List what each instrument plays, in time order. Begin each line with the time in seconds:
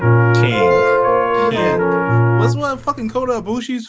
0.00 tuba A#2, trombone C#4, horn F4, trumpet A#4
0.49 tuba A3, trombone F4, horn C5, trumpet F5
1.02 tuba A#3, trumpet C#5
1.27 horn A#4
1.53 tuba F3, trombone D#4, horn A4, trumpet C5
1.78 trombone C#4, trumpet A#4
2.07 tuba A#2, horn F4